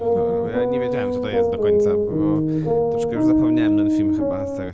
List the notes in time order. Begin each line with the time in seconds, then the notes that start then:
0.00 A#3
0.53 B3
1.32 A#3
1.57 G#3
2.10 D#3
2.65 A#3
3.14 D#4
4.18 C#4